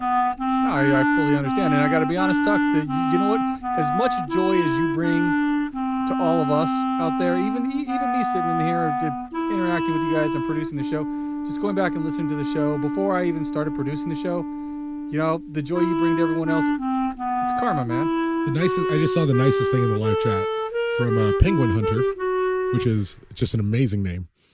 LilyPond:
\new Staff \with { instrumentName = "clarinet" } { \time 4/4 \tempo 4 = 84 b8 c'8 d'4 c'4 d'4 | c'4 b4 e'4 d'4 | c'2. b4~ | b4 e'2 d'4~ |
d'1~ | d'2 e'4 d'8 c'8 | b4 e'4 fis'4 g'4 | a'4 ais'8 g'8 e'8 a'16 g'16 fis'4 | }